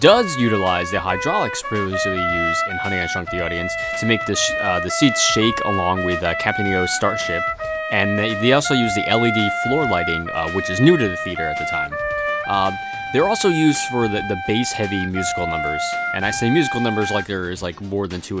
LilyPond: \new Staff \with { instrumentName = "trumpet" } { \time 4/4 \tempo 4 = 111 cis''2 b'4 cis''8 dis''8 | e''4 fis''4 e''2 | dis''4 e''4 cis''4 dis''8 e''8 | fis''4 e''4 dis''2 |
f''2. dis''4~ | dis''4 f''4 d''4 g''4~ | g''1 | f''2 g''2 | }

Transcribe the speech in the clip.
does utilize the hydraulics previously used in Honey I Shrunk the Audience to make the sh- uh, the seats shake along with uh, Captain EO's starship, and they, they also use the LED floor lighting, uh, which is new to the theater at the time. They're also used for the, the bass heavy musical numbers. And I say musical numbers like there is like more than two